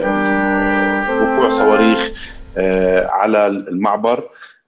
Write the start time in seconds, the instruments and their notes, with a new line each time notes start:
0.00 bassoon G3, clarinet D4, oboe G4, flute A#4
1.05 bassoon A3, clarinet C4, flute C5
1.55 oboe F4